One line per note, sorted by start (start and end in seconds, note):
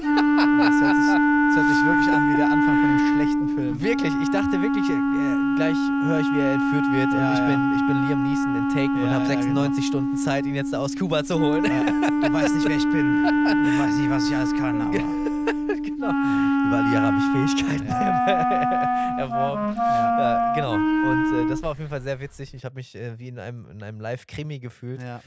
0.00 3.75 D4
3.78 11.28 C#4
11.32 15.97 D4
15.97 17.85 C#4
17.85 19.26 B3
19.27 19.49 A#3
19.49 19.73 G#3
19.74 20.66 A#3
20.66 21.60 D#4